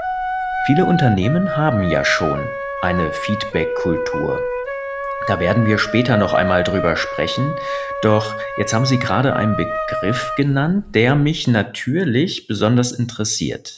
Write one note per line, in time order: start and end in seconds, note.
0.00 1.15 F#5
1.21 2.35 D#5
2.35 3.51 C#5
3.51 4.65 B4
4.65 5.81 C#5
5.83 6.96 D#5
6.96 9.27 C#5
9.27 10.42 D#5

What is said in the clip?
Viele Unternehmen haben ja schon eine Feedback-Kultur. Da werden wir später noch einmal drüber sprechen. Doch jetzt haben Sie gerade einen Begriff genannt, der mich natürlich besonders interessiert.